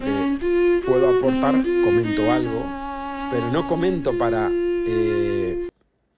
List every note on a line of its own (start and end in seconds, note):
0.00 0.38 C#4
0.41 0.81 F4
0.83 1.23 F#4
1.23 1.63 C4
1.64 2.03 F4
2.03 2.43 D#4
2.43 4.05 C#4
4.08 5.69 F4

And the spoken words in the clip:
que puedo aportar, comento algo, pero no comento para eh,